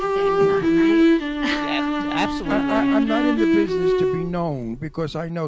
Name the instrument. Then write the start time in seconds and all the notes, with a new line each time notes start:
viola
0.00 G4
0.62 E4
1.19 D4
2.45 C#4
3.06 D4
3.37 E4
3.66 F#4